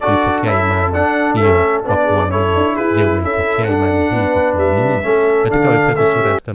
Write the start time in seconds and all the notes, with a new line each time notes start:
0.00 D4 F#4 A4 D5
0.45 C#4 E4 E5
0.92 D4 F#5
1.35 A3 C#4 E5
1.84 B3 D4 D5
2.04 G#4
2.26 C#4 E4 A4 C#5
2.54 D4
2.74 E4 G#4 B4
3.23 C#4 A4 E5
3.63 D4 F#5
3.70 D4
4.12 B3 B4
4.57 G3 E5
5.02 A3 C#4 A4
5.48 D3 D4 F5
5.95 A3 C#4 E5
6.19 G4